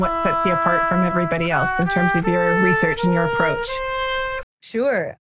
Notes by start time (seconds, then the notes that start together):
0.00 E4
1.50 F#4
1.85 G4
2.23 A4
2.97 A#4
3.67 C5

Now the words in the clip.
what sets you apart from everybody else in terms of your research and your approach. Sure.